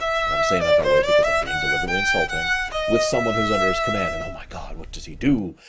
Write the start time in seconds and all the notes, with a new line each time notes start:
0.00 E5
0.60 D5
0.83 C5
1.03 D5
1.23 E5
1.46 F#5
1.87 G5
2.28 F#5
2.71 D#5
3.12 E5